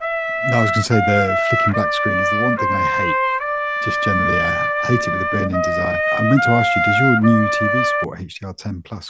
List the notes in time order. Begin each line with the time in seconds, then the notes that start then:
0.00 E5
0.91 F5
1.27 E5
1.72 D5
2.57 C5
3.39 D5
5.52 D#5
6.36 F5
7.23 D5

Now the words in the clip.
No, I was going to say the flicking black screen is the one thing I hate just generally, I hate it with a burning desire. I meant to ask you, does your new TV support HDR10 plus?